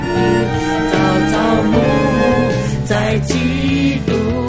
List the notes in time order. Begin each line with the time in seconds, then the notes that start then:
0.00 D4 F4 A#4 A#5
0.45 D#4 G5
1.36 D#3
1.81 G#3 C5 G#5